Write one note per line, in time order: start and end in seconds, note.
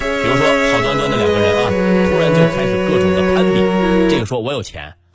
0.00 0.82 C#4
0.00 2.52 G#4
0.00 0.84 C#5
0.00 1.25 E5
0.82 1.67 G#3
0.82 3.37 B4
1.25 1.67 D#5
1.69 2.11 F#3
1.69 4.22 C#5
2.12 2.52 E3
2.52 4.21 F#3
2.52 3.81 F#4
3.38 4.22 A#4
3.81 4.22 E4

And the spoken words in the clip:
比如说好端端的两个人啊，突然就开始各种的攀比，这个说我有钱